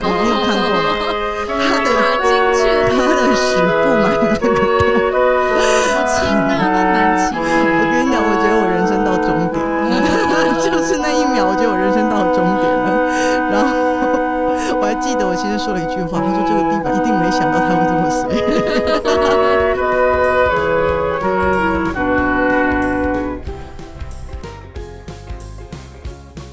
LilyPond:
<<
  \new Staff \with { instrumentName = "flute" } { \time 4/4 \tempo 4 = 82 dis''2 e''4 fis''8 e''8 | dis''4 e''4 cis''4 dis''4 | e''4 fis''4 gis''4 fis''4~ | fis''4 gis''2 fis''4~ |
fis''1~ | fis''2 gis''4 fis''4~ | fis''4 dis''4 e''4 dis''4 | cis''2 b'2 | }
  \new Staff \with { instrumentName = "oboe" } { \time 4/4 c''2 cis''2 | b'2 cis''4 b'4~ | b'4 a'4 gis'4 cis''4 | b'1~ |
b'1~ | b'1~ | b'2 cis''4 b'4~ | b'4 ais'4 fis'2 | }
  \new Staff \with { instrumentName = "clarinet" } { \time 4/4 gis'2. fis'4~ | fis'4 gis'4 fis'2 | b8 cis'8 dis'4 e'2 | dis'4 e'2 dis'4~ |
dis'1~ | dis'2 e'4 dis'4~ | dis'4 gis'4 fis'2 | gis'4 fis'8 e'8 d'2 | }
  \new Staff \with { instrumentName = "bassoon" } { \time 4/4 gis2 cis'8 b8 ais4 | b4 e4 ais4 b8 a8 | gis4 fis4 e4 a4~ | a4 gis8 fis8 e4 b4~ |
b1~ | b2 fis8 e8 b4~ | b2 ais4 b4 | e4 fis4 b,2 | }
>>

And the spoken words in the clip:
你你有看过吗？哦、它的卡进去的，它的屎布满了那个洞，怎么清啊？那难清哎、欸！我跟你讲，我觉得我人生到终点了，就是那一秒，我觉得我人生到终点了，然后。我还记得我先生说了一句话，他说：“这个地板一定没想到他会这么碎。”